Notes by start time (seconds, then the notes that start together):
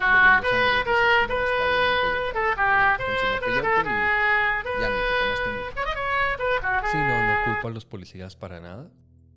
0.00 F#4
0.42 B4
0.85 A#4
1.29 B4
2.34 A4
2.56 G4
2.99 C5
3.41 B4
3.62 A4
3.84 G#4
4.64 B4
5.76 C#5
5.85 D#5
5.95 C#5
6.38 B4
6.63 F#4
6.82 G#4